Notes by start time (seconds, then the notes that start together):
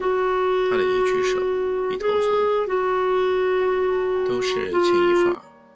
0.00 F#4
2.00 G#4
2.66 F#4
4.71 F4